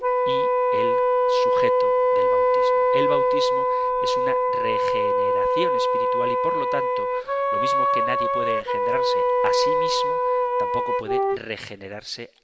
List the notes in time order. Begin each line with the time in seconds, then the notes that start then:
0.00 B4
7.25 C#5
8.65 B4
11.03 G4